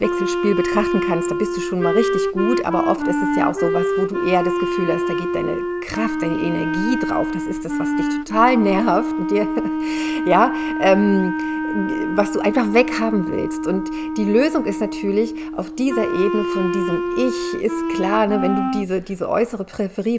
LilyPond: \new Staff \with { instrumentName = "clarinet" } { \time 4/4 \tempo 4 = 102 f'2. g'4 | f'8 e'8 d'4 g'4 f'4~ | f'2 dis'2~ | dis'4 d'4 dis'2~ |
dis'1~ | dis'1~ | dis'2. f'4~ | f'2 e'4 c'4 | }